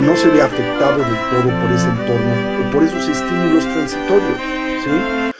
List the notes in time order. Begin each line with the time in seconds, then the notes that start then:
0.00 A3 E4 A4 C5
0.50 B3 D4 G4 D5
0.74 F4
0.98 C4 E4 E5
1.47 F3 A4 D5
1.95 G3 B3 G4
2.91 C4 E5
3.63 F5
3.90 B3 D4 G5
4.35 C4 D#4 C5
4.85 A3 C4 F5